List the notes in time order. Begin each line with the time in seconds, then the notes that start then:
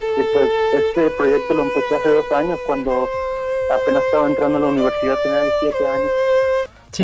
0.00 A4
0.94 B4
2.89 C5
4.77 D5
5.72 C5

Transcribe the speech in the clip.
Y pues este proyecto lo empecé hace dos años cuando apenas estaba entrando a la universidad, tenía 17 años. Sí.